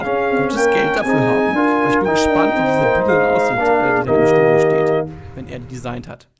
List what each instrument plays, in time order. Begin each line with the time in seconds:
0.00 trombone C#4, tuba C#4, horn G#4, trumpet F5
0.30 tuba C4
0.51 tuba A#3, horn A#4, trumpet G5
1.00 tuba C4, horn G#4, trumpet G#5
1.07 trombone D#4
1.52 tuba D4, trombone F4, horn A#4
2.03 trombone D#4, tuba D#4, trumpet G5
2.27 tuba D4
2.55 tuba C4, horn C5
2.82 tuba A#3
3.05 tuba G#3, trumpet F5
3.54 tuba A#3, trombone D4, horn A#4
3.81 horn G#4
4.05 tuba D#3, trombone A#3, horn G4, trumpet D#5